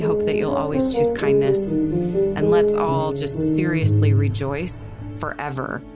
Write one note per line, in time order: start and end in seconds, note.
0.00 0.48 G#3
0.48 0.71 C#4
0.73 0.94 C4
0.94 1.18 A#3
1.21 1.44 G#3
1.44 1.67 G3
1.67 1.91 D#3
1.91 2.13 F3
2.13 2.37 G3
2.40 2.88 G#3
2.88 3.34 C#3
3.34 3.80 D#3
3.80 4.28 G#2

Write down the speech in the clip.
hope that you'll always choose kindness. And let's all just seriously rejoice forever